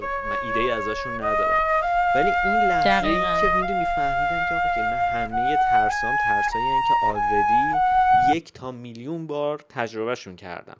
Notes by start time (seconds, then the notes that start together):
0.01 C#5
1.21 D#5
1.82 F5
3.03 D#5
3.62 F5
5.30 F#5
5.89 G#5
6.51 A#5
7.14 G#5
7.72 F#5